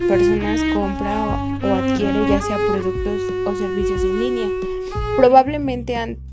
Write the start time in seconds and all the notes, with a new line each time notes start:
0.00 F4
0.41 D#4
0.80 C#4
1.60 C4
2.00 C#4
2.39 G#4
2.81 F#4
4.91 G#4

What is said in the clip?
personas compra o, adquiere ya sea productos o servicios en línea. Probablemente